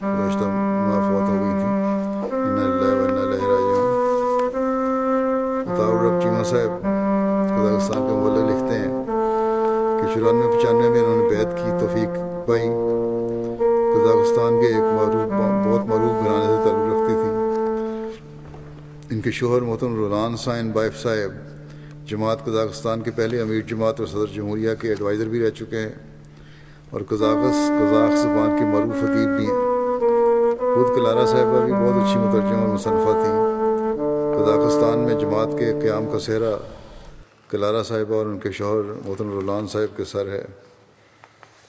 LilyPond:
\new Staff \with { instrumentName = "bassoon" } { \time 4/4 \tempo 4 = 53 g2 c'4 b4 | c'4 f4 g4 c4 | a4 ais4 f4 ais,4 | ais4 a8 g8 a2 |
d1~ | d1 | d'4. cis'8 b8 ais8 b8 a8 | g4 a4 d2 | }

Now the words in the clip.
گزشتہ ماہ فوت ہو گئی تھیں۔ ان اللہ و اللہ راجعون۔ عطاء الرب چیمہ صاحب، قزاقستان کے مبلغ لکھتے ہیں کہ چورانوے پچانوے میں انہوں نے بیت کی، توفیق پائی۔ قزاقستان کے ایک معروف، بہت معروف گھرانے سے تعلق رکھتی تھیں۔ ان کے شوہر محترم رولان سائن بائف صاحب، جماعت قزاقستان کے پہلے امیر جماعت اور صدر جمہوریہ کے ایڈوائزر بھی رہ چکے ہیں۔ اور قزاقس، قزاق زبان کے معروف ادیب بھی ہیں۔ خود کلارا صاحبہ بھی بہت اچھی مترجم اور مصنفہ تھیں۔ قزاقستان میں جماعت کے قیام کا صحرا کلارا صاحبہ اور ان کے شوہر محترم رولان صاحب کے سر ہے۔